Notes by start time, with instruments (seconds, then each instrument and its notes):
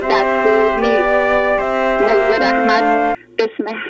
0.00 cello C4, saxophone G4, trumpet C5, flute E5
0.78 cello B3, trumpet D5, flute D5
1.58 cello C4, trumpet C5, flute E5
1.99 cello A#3
2.36 cello A3, saxophone C4, flute F5
2.75 saxophone D4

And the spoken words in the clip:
دستور نیست. مزد رحمت قسم